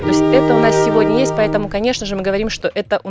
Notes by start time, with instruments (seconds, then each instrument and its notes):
0.00 tuba D#3, horn D#4, violin G4 A#4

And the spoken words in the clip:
То есть это у нас сегодня есть, поэтому, конечно же, мы говорим, что это у